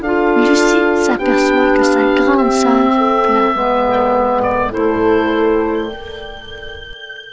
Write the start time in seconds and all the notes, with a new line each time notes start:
0.00 D4 F4 A4 F5
1.17 B3 D4 G4 G5
1.80 F5
2.37 C4 E5
2.97 A4
3.54 G#3 B3 B4
4.42 D5
4.71 A3 E4 A4 C5